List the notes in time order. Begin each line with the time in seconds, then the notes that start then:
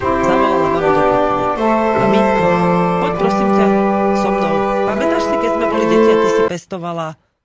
0.00 C4 E4 G4 C5
0.77 B3 D4 D5
1.55 A3 A4 C5 E5
1.97 G3
2.38 F3 D5
3.15 G3 G4 B4
4.93 G#3 E4 E5
5.71 A3 A4 C5